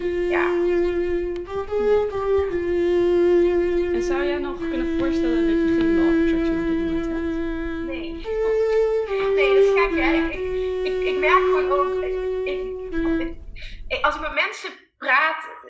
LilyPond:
\new Staff \with { instrumentName = "viola" } { \time 4/4 \tempo 4 = 144 f'2.~ f'8 g'8 | gis'4 g'4 f'2~ | f'2. e'4~ | e'1~ |
e'2.~ e'8. a'16~ | a'4.~ a'16 g'2 e'16~ | e'8. fis'2.~ fis'16~ | fis'2. e'4 | }